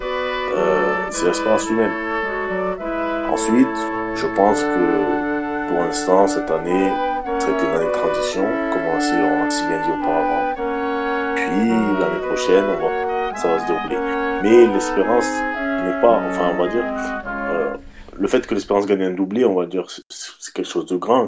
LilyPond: <<
  \new Staff \with { instrumentName = "flute" } { \time 4/4 \tempo 4 = 108 d''2. cis''4~ | cis''8 d''8 e''4 cis''2 | fis''1 | g''4 fis''8 e''8 d''4 e''4 |
fis''4 a''4 g''4 fis''4~ | fis''4. e''8 dis''8 e''8 fis''4 | gis''4 fis''2 gis''4 | e''4 dis''2 cis''4 | }
  \new Staff \with { instrumentName = "oboe" } { \time 4/4 b'4 a'4 b'4 a'4~ | a'4 b'4 a'2~ | a'1 | b'4 cis''4 b'4 a'4~ |
a'2 b'4 cis''4~ | cis''4 ais'4 b'4 cis''8 dis''8 | e''8 dis''8 cis''4 b'8 a'8 gis'4~ | gis'4 a'4 gis'8 fis'8 f'4 | }
  \new Staff \with { instrumentName = "clarinet" } { \time 4/4 fis'2 e'2 | fis'4 e'2. | d'1~ | d'4 cis'4 fis'4 e'4 |
d'2. cis'4~ | cis'4 fis'2. | b4 cis'4 dis'2 | cis'2 c'4 gis4 | }
  \new Staff \with { instrumentName = "bassoon" } { \time 4/4 b4 fis4 gis4 a4 | gis8 fis8 gis4 a4 a,4 | d2. d'4 | b4 ais4 b4 cis'4 |
d'2 b4 ais4~ | ais4 fis4 b4 ais4 | gis4 ais4 b4 c'4 | cis'4 fis4 gis4 cis4 | }
>>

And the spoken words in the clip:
Euh, c'est l'espérance lui-même. Ensuite, je pense que pour l'instant, cette année, ça a été une année de transition, comme on l'a si bien dit auparavant. Puis l'année prochaine, on va, ça va se dérouler. Mais l'espérance n'est pas, enfin, on va dire, euh, le fait que l'espérance gagne un doublé, on va dire, c'est quelque chose de grand